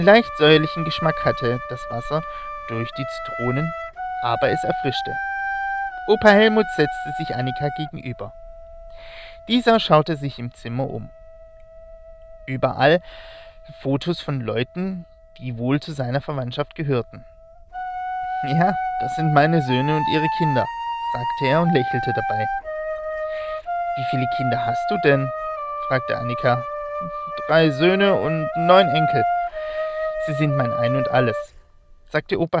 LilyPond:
\new Staff \with { instrumentName = "flute" } { \time 4/4 \tempo 4 = 61 d''2. e''4 | fis''4 g''4 fis''2 | e''1~ | e''1~ |
e''2 fis''2 | a''4 ais''4 g''4 dis''4 | f''4. dis''8 d''2 | dis''4 f''4 dis''4 d''4 | }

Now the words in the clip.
leicht säuerlichen Geschmack hatte das Wasser durch die Zitronen, aber es erfrischte. Opa Helmut setzte sich Annika gegenüber. Dieser schaute sich im Zimmer um. Überall Fotos von Leuten, die wohl zu seiner Verwandtschaft gehörten. Ja, das sind meine Söhne und ihre Kinder, sagte er und lächelte dabei. Wie viele Kinder hast du denn? fragte Annika. Drei Söhne und neun Enkel. Sie sind mein Ein und alles. sagte Opa